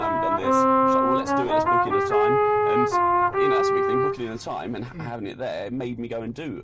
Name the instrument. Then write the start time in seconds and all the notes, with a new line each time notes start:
trombone
0.00 E4
0.42 C4
1.25 C#4
1.48 D#4
1.66 F4
1.90 G4
2.10 G#4
2.91 F4
3.33 G4